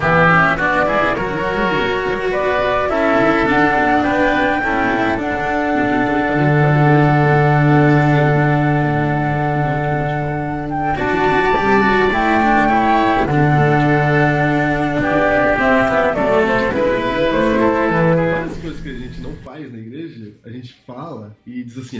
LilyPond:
<<
  \new Staff \with { instrumentName = "flute" } { \time 4/4 \tempo 4 = 104 e''4 d''4 cis''2 | d''4 e''4 fis''4 g''4~ | g''4 fis''2.~ | fis''1~ |
fis''2~ fis''8 g''8 a''4~ | a''4 g''2 fis''4~ | fis''2 d''4 e''4 | d''8 c''8 b'4 c''4 b'4 | }
  \new Staff \with { instrumentName = "oboe" } { \time 4/4 g'4 fis'8 gis'8 ais'2 | b'4 a'2 b'4 | a'1~ | a'1~ |
a'2. d''4~ | d''2 cis''4 a'4~ | a'2 g'2 | a'4 b'4. a'4 gis'8 | }
  \new Staff \with { instrumentName = "cello" } { \time 4/4 b8 cis'8 d'8 e'8 fis'2~ | fis'4 e'4 d'2 | e'4 d'2.~ | d'1~ |
d'2. fis'4 | g'8 fis'8 e'8 d'8 e'4 d'4~ | d'2. c'8 b8 | a4 e'2. | }
  \new Staff \with { instrumentName = "double bass" } { \time 4/4 e4 b4 fis2 | b4 cis'4 d'4 b4 | cis'4 d'2 d4~ | d1~ |
d2. d'4 | g4 a2 d4~ | d2 b4 c'4 | fis4 gis4 a4 e4 | }
>>